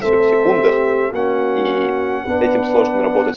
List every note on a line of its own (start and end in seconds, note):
0.00 1.11 A3
0.00 1.13 C4
0.00 0.56 A4
0.00 1.12 E5
0.59 1.11 G4
1.11 2.22 A#3
1.11 2.26 C#4
1.11 2.22 F#4
1.11 3.34 F#5
2.23 3.34 B3
2.23 3.34 D4
2.23 3.34 B4